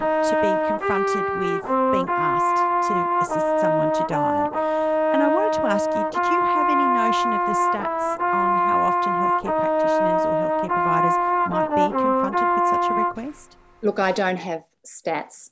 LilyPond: \new Staff \with { instrumentName = "trombone" } { \time 4/4 \tempo 4 = 146 dis'2 g'2 | c'4 f'2. | dis'2 d'4 dis'4~ | dis'2. f'4~ |
f'2. e'4 | f'2. dis'4~ | dis'2 f'2 | dis'8 d'8 c'4 f'2 | }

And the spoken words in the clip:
to be confronted with being asked to assist someone to die. And I wanted to ask you, did you have any notion of the stats on how often healthcare practitioners or healthcare providers might be confronted with such a request? Look, I don't have stats.